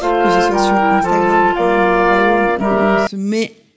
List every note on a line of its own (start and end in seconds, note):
0.00 0.50 A3
0.00 0.77 F4
0.00 0.52 C5
0.00 0.52 F5
0.50 1.01 G3
0.50 1.02 A#4
0.50 1.05 G5
0.77 1.03 E4
1.02 1.54 F3
1.02 2.58 F4
1.02 1.54 A4
1.02 1.55 A5
1.55 2.60 A#3
1.55 2.59 D5
1.55 2.58 F5
2.59 3.07 G3
2.59 3.07 G4
2.59 3.07 A#4
2.59 3.07 E5